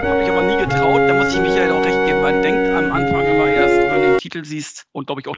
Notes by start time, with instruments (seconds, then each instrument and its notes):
0.00 tuba C#4, viola C#4, horn A#4, trumpet F#5
0.66 tuba C#3, horn G#4, trumpet F5
1.31 tuba F#3, horn A#4, trumpet F#5
2.92 tuba C#3, horn G#4, trumpet F5
3.23 viola D#4
3.55 tuba C#4, viola F4
3.90 viola F#4, horn A#4